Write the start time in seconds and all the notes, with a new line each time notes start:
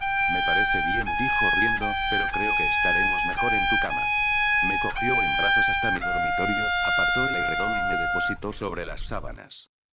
0.00 G5
1.05 G#5
1.80 G5
2.32 G#5
3.36 G5
3.89 G#5
4.95 G5
6.00 F5